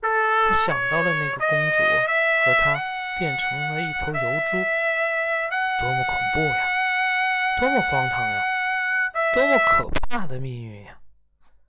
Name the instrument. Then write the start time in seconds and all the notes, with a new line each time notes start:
trumpet
0.03 A4
0.69 C#5
1.39 D#5
2.07 E5
2.74 F#5
4.13 E5
5.50 F#5
9.14 E5